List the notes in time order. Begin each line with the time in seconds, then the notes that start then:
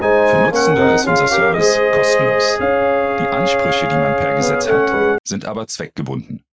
0.00 G#3 D#4 C5 G#5
0.51 A#3 C#4 A#4 F#5
0.77 C4 D#4
1.03 C#4 F4 G#4 F5
1.30 G4 A#4
1.53 G#3 G#4 C5 D#5
2.58 C#4 C#5 F5
4.40 B3
4.65 A3 C#4 F#5
4.90 G#3 B4